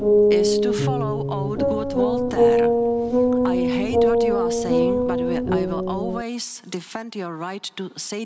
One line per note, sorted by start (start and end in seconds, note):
0.00 0.78 G#3
0.78 1.56 C#3
1.57 1.94 C#4
1.94 2.33 B3
2.35 3.10 A#3
3.10 3.88 B3
3.92 4.68 A#3
4.68 5.46 B3
5.47 6.22 F#3